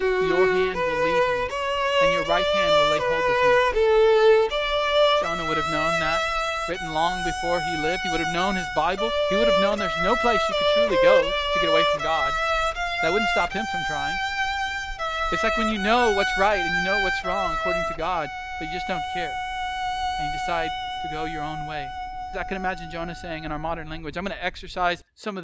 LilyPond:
\new Staff \with { instrumentName = "violin" } { \time 4/4 \tempo 4 = 80 fis'4 b'4 cis''4 d''4 | b'4 a'4 d''4 e''4~ | e''4 fis''2. | d''4 e''4 d''8 c''8 d''4 |
e''4 f''4 g''2 | e''4 fis''4 g''4 e''4 | fis''1~ | fis''1 | }